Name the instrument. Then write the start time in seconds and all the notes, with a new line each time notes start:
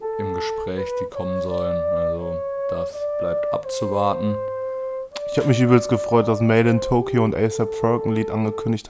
horn
0.00 A4
0.74 B4
1.12 C#5
1.48 D5
2.18 C#5
2.92 D5
3.64 C5
5.11 D5
6.61 C5
6.96 G4
7.32 A4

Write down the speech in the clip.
im Gespräch, die kommen sollen. Also das bleibt abzuwarten. Ich habe mich übelst gefreut, dass Made in Tokyo und ASAP Ferg ein Lied angekündigt